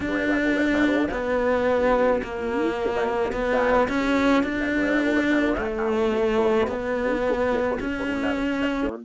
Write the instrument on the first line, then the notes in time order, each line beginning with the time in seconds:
cello
0.00 D4
1.11 B3
2.23 A#3
3.32 B3
3.88 C#4
4.43 D4
5.58 A3
6.67 B3
7.80 C#4